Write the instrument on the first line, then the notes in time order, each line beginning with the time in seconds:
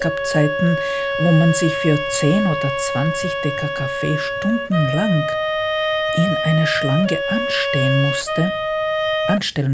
clarinet
0.00 C#5
4.71 D#5
7.05 C#5
8.26 D#5